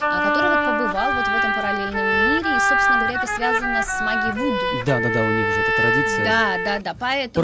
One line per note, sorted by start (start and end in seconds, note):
0.00 0.95 D4
0.95 1.92 G4
1.93 2.41 A4
2.41 3.13 G4
3.13 3.25 F#4
3.27 3.39 G#4
3.40 3.61 A4
3.61 3.85 G4
3.86 4.35 F#4
4.35 4.84 B4
4.86 6.80 A4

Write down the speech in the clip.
который вот побывал вот в этом параллельном мире, и, собственно говоря, это связано с магией Вуду. Да-да-да, у них же это традиция. Да, да, да, поэтому...